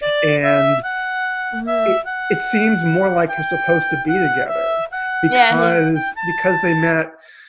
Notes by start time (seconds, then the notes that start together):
0.01 D5
0.42 E5
0.82 F#5
1.65 E5
2.04 F#5
3.27 G5
4.07 F#5
4.47 E5
4.90 F#5
5.93 G5
6.15 A5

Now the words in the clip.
and Mhm. it, it seems more like they're supposed to be together Yeah, yeah. because because they met